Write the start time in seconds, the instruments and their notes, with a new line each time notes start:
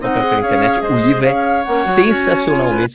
0.00 bassoon C4, clarinet D#4, oboe D#5, flute F#5
0.19 clarinet G#4
0.41 bassoon C#4, oboe C#5, flute F5
0.80 bassoon G#3, oboe C5, flute D#5
1.22 bassoon C#4, oboe C#5, flute F5
1.63 bassoon A#3, clarinet C#4, flute F#5
1.84 bassoon F#3, clarinet F#4
2.07 bassoon C#4, flute G#5
2.45 bassoon C#3, clarinet F4
2.70 oboe B4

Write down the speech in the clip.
comprar pela internet. O livro é sensacionalmente